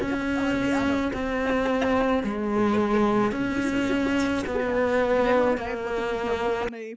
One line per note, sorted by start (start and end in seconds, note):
0.00 1.11 C#4
1.13 2.23 C4
2.23 3.31 G#3
3.31 4.42 C#4
4.46 5.57 B3
5.57 6.68 A#3